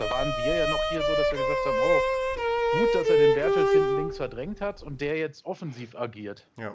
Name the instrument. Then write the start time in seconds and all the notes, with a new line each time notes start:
violin
0.00 D#5
0.99 D5
1.35 C5
2.36 A#4
3.04 A4
3.42 G4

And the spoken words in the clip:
Da waren wir ja noch hier so, dass wir gesagt haben, oh, gut, dass er den Bertels hinten links verdrängt hat und der jetzt offensiv agiert Ja.